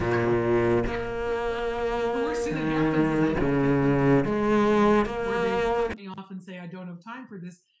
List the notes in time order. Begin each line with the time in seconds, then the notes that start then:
0.00 A#2
0.86 A#3
2.51 D#3
3.40 C#3
4.25 G#3
5.05 A#3